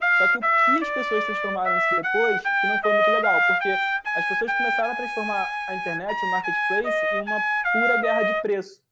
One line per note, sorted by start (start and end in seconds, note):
0.00 0.41 F5
0.41 0.81 E5
0.81 1.61 D5
1.64 2.02 E5
2.02 2.43 F#5
2.44 2.82 G5
2.82 3.23 D#5
3.23 3.60 F5
3.60 4.00 G5
4.04 4.44 G#5
4.47 4.82 G5
4.82 6.03 G#5
6.08 6.43 A#5
6.43 6.83 G#5
6.84 7.24 D#5
7.26 7.63 G#5
7.63 8.02 F5
8.02 8.43 D#5